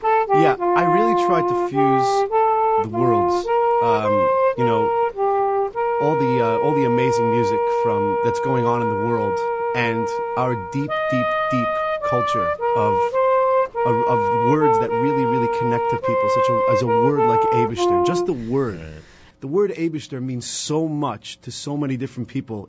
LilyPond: \new Staff \with { instrumentName = "saxophone" } { \time 4/4 \tempo 4 = 105 a'8 g'8 f'2 g'4 | a'4 f'4 ais'4 c''4 | ais'4 g'4 ais'2~ | ais'1~ |
ais'2. dis''4~ | dis''4 d''4 ais'4 c''4 | ais'4. a'8 ais'2 | c''4. ais'8 a'4 f'4 | }